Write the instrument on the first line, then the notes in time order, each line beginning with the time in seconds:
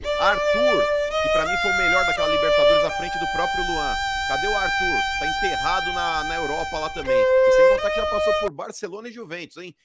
violin
0.04 D5
1.10 D#5
1.45 F5
2.17 D5
2.88 G5
7.06 C5
7.77 D#5